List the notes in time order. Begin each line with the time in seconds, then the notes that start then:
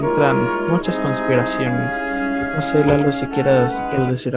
0.00 A#3 F4 A#4 C#5
0.82 C4 D#4 G#4 D#5
1.63 C#4 F5
3.28 A3 A4 F#5
3.70 G#3 B4